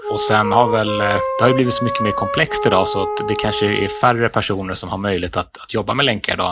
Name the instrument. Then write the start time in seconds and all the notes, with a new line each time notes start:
saxophone
0.00 G#4
0.39 A#4
0.84 C5
1.62 C#5
2.44 G#4